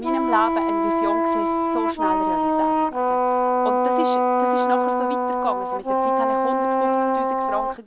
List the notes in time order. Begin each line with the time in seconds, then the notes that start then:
0.00 E4
1.94 D#4
2.90 B3
5.81 C4